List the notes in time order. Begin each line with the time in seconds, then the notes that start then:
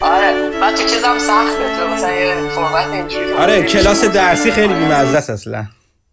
0.00 D4 F#4 A4 D5
0.52 C#4 E4 E5
1.02 D4 F#5
1.51 C#4 E5
1.58 A3
2.04 D3 D4 F#5
3.10 D4 F#4 D5
3.60 C#4 E4 E5
4.12 D4 F5
4.63 A3 C#4 E5
4.92 G4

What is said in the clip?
آره بعد تو چیزم سخته. تو مثلا یه فرمت اینجوری که آره کلاس درسی خیلی بی‌مزه است اصلا.